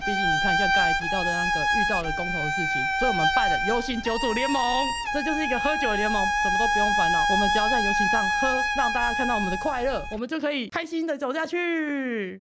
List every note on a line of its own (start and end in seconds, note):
0.00 1.01 G5
1.01 2.02 G#5
2.03 4.04 G5
4.04 5.05 A#5
5.05 10.14 G#5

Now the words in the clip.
毕竟你看，像刚才提到的那个遇到的公投的事情，所以我们办了游行酒主联盟，这就是一个喝酒的联盟，什么都不用烦恼，我们只要在游行上喝，让大家看到我们的快乐，我们就可以开心的走下去。